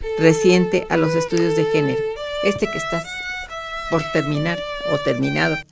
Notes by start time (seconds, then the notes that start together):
0.02 A4
0.90 B4
1.29 A4
2.16 D5
2.63 E5
3.04 F#5
3.49 E5
4.34 D5
5.22 G5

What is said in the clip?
reciente a los estudios de género? Este que estás por terminar o terminado.